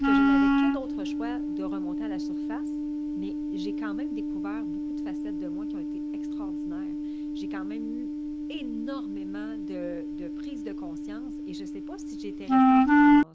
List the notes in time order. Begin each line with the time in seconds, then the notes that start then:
0.00 C#4
0.77 D4
12.47 C4
12.86 D4